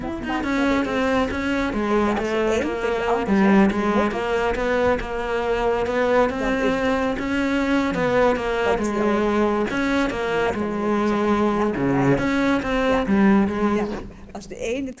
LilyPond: \new Staff \with { instrumentName = "cello" } { \time 4/4 \tempo 4 = 138 e'8 dis'8 cis'4 c'4 cis'4 | gis4 a4 ais4. g8~ | g8 gis4 ais4 b4 ais8~ | ais4. b4 c'4.~ |
c'8 cis'4.~ cis'16 b4 ais8.~ | ais16 gis2 cis'4 ais8.~ | ais16 gis2~ gis8. cis4 | cis'4 c'4 g4 gis4 | }